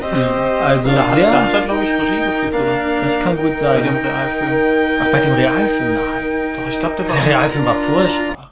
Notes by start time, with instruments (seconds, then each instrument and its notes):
0.00 bassoon C4, cello G4, viola C5, violin D#5
0.84 bassoon D4, cello F4, viola A#4, violin F5
1.67 cello D#4, bassoon D#4, violin G5
2.51 bassoon A#3, cello D4, violin F5
3.32 bassoon D#3, cello D#4, violin G5
6.70 bassoon D#4
7.09 violin G#5
7.50 bassoon D4, cello F4, violin A#5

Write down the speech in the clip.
Mhm. Also Da, hat, sehr, da hat er, glaube ich, Regie geführt sogar. das kann gut Bei dem sein. Realfilm. Ach, bei dem Realfilm? Nein. Doch, ich glaube, der war. Der Realfilm war furchtbar.